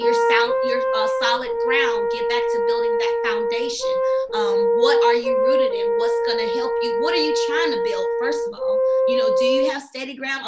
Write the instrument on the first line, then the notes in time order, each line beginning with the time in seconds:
horn
0.00 A#4
0.47 C5
1.46 A#4
3.79 C5
4.29 A#4
5.23 C5
5.69 A#4
8.57 C5